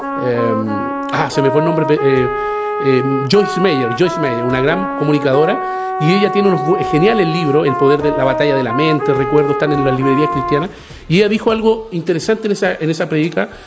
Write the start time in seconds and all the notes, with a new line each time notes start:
0.00 C#4
0.35 C4
0.65 C#4
1.32 D#4
1.96 G#4
3.34 F#4
4.01 E4
4.69 C#4
5.32 F#4
7.65 F4
8.00 D#4
8.67 F4
8.99 G#4
9.66 F#4
10.00 F4